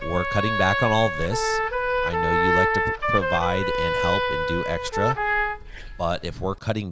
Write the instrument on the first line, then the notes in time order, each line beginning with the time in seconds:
oboe
0.00 C#5
1.30 A4
1.71 B4
2.12 A4
3.01 D5
3.21 C5
3.40 B4
4.92 A4
5.15 G#4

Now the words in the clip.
we're cutting back on all this. I know you like to pr- provide and help and do extra, but if we're cutting